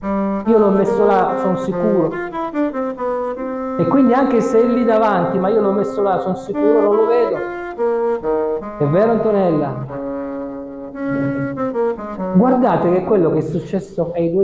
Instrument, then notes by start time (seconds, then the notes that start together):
bassoon
0.02 G3
0.44 A3
0.84 A#3
1.26 C4
1.70 F3
2.10 F4
2.31 E4
2.53 D4
2.72 C4
2.96 B3
3.35 C4
6.52 D4
6.90 E4
7.33 F4
7.76 A#3
8.22 D#3
8.60 G#3
9.87 C#3
10.92 C#4
11.55 C4
11.72 A#3
11.97 G#3
12.17 F#3
12.58 G#3
12.99 C#3